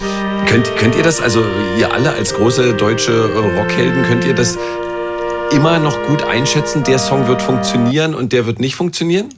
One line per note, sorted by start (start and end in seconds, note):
0.00 0.56 G3
0.00 1.13 G4
0.00 3.39 A#4
0.00 1.12 D#5
0.57 1.11 A3
1.11 2.24 A#3
1.11 2.27 F4
1.11 2.25 D5
2.27 3.40 D#3
2.27 3.40 G4
2.27 4.53 C5
3.39 4.53 F3
3.39 6.79 F4
3.39 4.52 A4
4.54 5.64 A#3
4.54 7.91 A#4
4.54 6.81 D5
5.64 6.77 G#3
6.79 7.91 G3
6.79 7.91 A#3
6.79 7.91 D#5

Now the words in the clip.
Könnt, könnt ihr das, also ihr alle als große deutsche äh, Rockhelden, könnt ihr das immer noch gut einschätzen, der Song wird funktionieren und der wird nicht funktionieren?